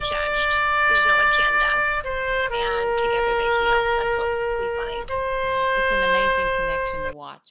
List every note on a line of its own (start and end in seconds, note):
0.00 2.03 D5
2.04 2.50 C5
2.50 5.04 A#4
5.08 7.12 C5